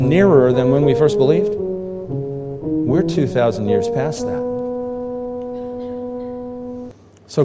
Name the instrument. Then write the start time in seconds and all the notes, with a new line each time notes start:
tuba
0.00 B2
0.52 B3
0.81 A#3
1.05 G#3
1.56 F#3
2.08 C#3
2.62 D#3
2.88 E3
3.14 F#3
3.65 A#3
4.17 B3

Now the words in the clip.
nearer than when we first believed. We're 2,000 years past that. So